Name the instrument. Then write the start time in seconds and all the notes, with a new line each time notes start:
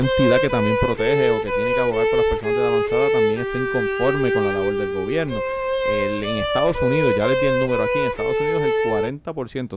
violin
0.02 C5
0.47 B4
0.97 A4
1.46 B4
1.91 A4
2.43 G#4
2.89 A4
3.36 G4
5.28 C5
6.22 D5
6.74 B4
7.19 C5
7.67 B4
8.17 A4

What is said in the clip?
entidad que también protege o que tiene que abogar por las personas de edad avanzada también está inconforme con la labor del gobierno. en Estados Unidos, ya les di el número aquí, en Estados Unidos el 40%